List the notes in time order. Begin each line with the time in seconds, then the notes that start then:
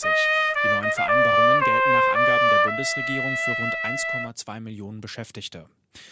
0.02 D#5
0.55 D5
0.82 D#5
0.96 F5
1.07 D5
1.60 C5
2.14 D5
2.67 E5